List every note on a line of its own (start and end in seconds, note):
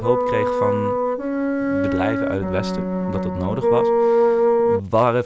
0.00 1.17 B3
1.17 2.37 C#4
2.41 3.60 F#3
3.60 4.79 A#3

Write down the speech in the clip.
hulp kreeg van bedrijven uit het Westen, omdat dat nodig was, waren